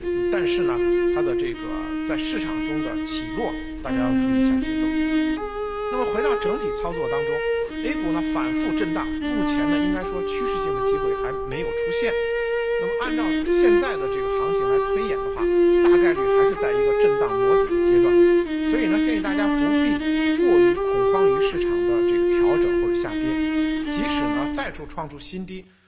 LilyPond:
\new Staff \with { instrumentName = "viola" } { \time 4/4 \tempo 4 = 78 f'2 dis'2~ | dis'4 c'4 dis'4 gis'4~ | gis'4 ais'4 dis'2 | d'4 g'2 ais'4~ |
ais'4 dis'8 f'8 g'2 | f'4 g'8 gis'4 g'8 f'4 | dis'4 d'4 dis'8 f'8 g'4 | f'2 dis'4 d'4 | }